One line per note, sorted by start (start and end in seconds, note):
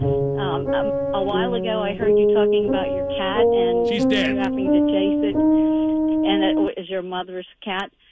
0.00 0.65 C#3
0.65 1.31 C#4
1.31 1.98 F#3
1.99 2.66 G#3
2.67 3.34 C#4
3.35 3.98 A#3
3.98 4.65 C4
4.65 5.32 D4
5.34 6.67 D#4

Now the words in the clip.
Um, um, a while ago, I heard you talking about your cat and She's dead. You having to chase it, and it was your mother's cat.